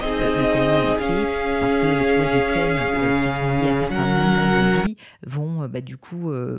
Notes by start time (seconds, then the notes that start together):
0.00 C4 D#4 G#4 D#5
0.99 C#4 F5
2.95 C#3
3.89 F#3 A#4 F#5